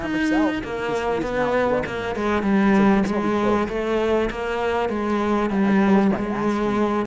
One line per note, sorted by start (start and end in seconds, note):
0.01 0.62 D#4
0.63 1.22 A#3
1.22 1.83 B3
1.86 2.15 A#3
2.15 2.42 G#3
2.42 3.03 G3
3.06 3.68 G#3
3.68 4.29 A3
4.30 4.89 A#3
4.89 5.49 G#3
5.49 6.11 G3
6.15 7.05 G#3